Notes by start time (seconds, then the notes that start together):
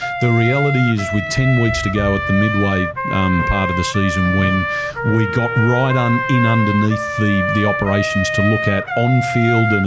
0.00 F5
0.97 E5
1.94 D5
2.96 C5
3.93 D5
4.95 A#4
5.89 C5
6.89 D5
7.85 D#5
8.87 F5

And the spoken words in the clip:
the reality is, with ten weeks to go at the midway um, part of the season, when we got right un, in underneath the the operations to look at on field and,